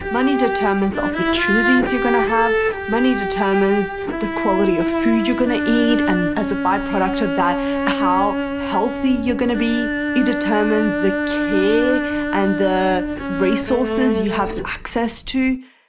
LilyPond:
\new Staff \with { instrumentName = "cello" } { \time 4/4 \tempo 4 = 132 g'2 d'8 e'8 f'4 | g'4 a'4 g'2~ | g'4 e'2. | d'2 cis'2~ |
cis'1~ | cis'4 d'2.~ | d'1~ | d'4 cis'4 a2 | }